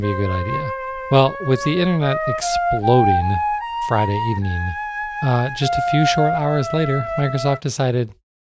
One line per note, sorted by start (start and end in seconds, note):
0.01 1.21 C5
1.22 1.99 C#5
1.99 2.39 D#5
2.40 2.80 F5
2.82 3.19 G5
3.19 3.59 G#5
3.60 4.40 A#5
4.41 5.61 G#5
5.61 6.39 F5
6.39 7.59 E5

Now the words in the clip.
be a good idea? Well, with the internet exploding Friday evening, uh, just a few short hours later, Microsoft decided,